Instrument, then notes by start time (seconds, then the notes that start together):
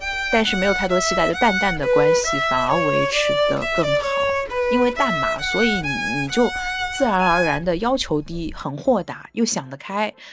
violin
0.00 G5
0.44 F#5
0.89 E5
1.32 F#5
1.82 B4
2.24 E5
2.68 C#5
3.12 D5
3.61 E5
3.83 D5
4.01 C#5
4.50 B4
4.96 E5
5.38 F#5
5.83 G#5
6.29 F#5
7.18 G#5